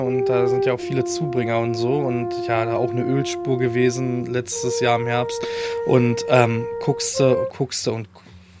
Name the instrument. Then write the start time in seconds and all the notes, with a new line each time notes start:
horn
0.00 G4
0.77 F4
4.51 A#4
7.13 C5